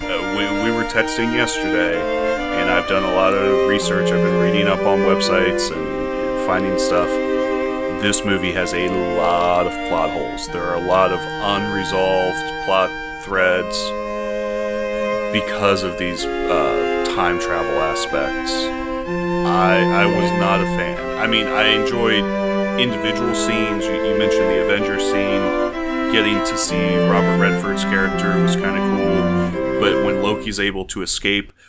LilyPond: <<
  \new Staff \with { instrumentName = "violin" } { \time 4/4 \tempo 4 = 63 f''4 g''4 f''4 dis''4 | d''2 c''2~ | c''4 f''2 g''4~ | g''2 dis''2~ |
dis''4 f''4 g''2 | a''2 e''4 d''4 | e''4 c''4 d''4 e''4 | d''8 e''16 f''16 e''4 d''4 c''4 | }
  \new Staff \with { instrumentName = "violin" } { \time 4/4 ais'2 c''8 d''4 c''8~ | c''4 b'4 g'2~ | g'4 c''4 ais'2~ | ais'2 c''2~ |
c''4 gis'4 cis''4 c''4~ | c''2. b'4~ | b'4 a'4 g'8 f'8 e'4 | a'4 g'4. f'8 e'4 | }
  \new Staff \with { instrumentName = "viola" } { \time 4/4 d'4 dis'4. d'8 dis'8 g'8 | gis'4 g'8 f'8 dis'2~ | dis'2 d'4 dis'4~ | dis'1~ |
dis'4 f'2 e'4 | f'2 g'2 | e'2 d'4 c'4~ | c'2 b4 g4 | }
  \new Staff \with { instrumentName = "cello" } { \time 4/4 ais4 dis'4 a8 b8 c'4 | f4 g4 c'2~ | c'4 a4 ais4 dis4~ | dis2 gis2~ |
gis4 cis'8 c'8 ais4 c'4 | f2 c'4 g4 | gis4 a4 b4 c'4 | f4 g8 f8 g8 f,8 c4 | }
>>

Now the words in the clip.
uh, we we were texting yesterday, and I've done a lot of research. I've been reading up on websites and finding stuff. This movie has a lot of plot holes. There are a lot of unresolved plot threads because of these uh, time travel aspects. I I was not a fan. I mean, I enjoyed individual scenes. You, you mentioned the Avengers scene. Getting to see Robert Redford's character was kind of cool. But when Loki's able to escape